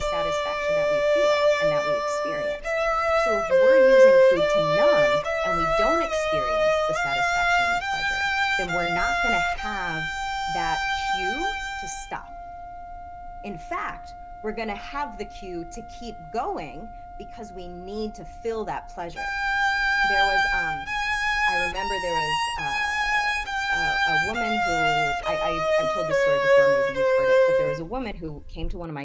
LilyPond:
\new Staff \with { instrumentName = "violin" } { \time 4/4 \tempo 4 = 69 d''2. e''4 | c''4 d''4 e''4 dis''4 | f''4 g''4 f''4 g''4~ | g''2 f''2~ |
f''1~ | f''2 g''2 | gis''4 ais''4 gis''4 g''4 | f''4 dis''4 cis''4 c''4 | }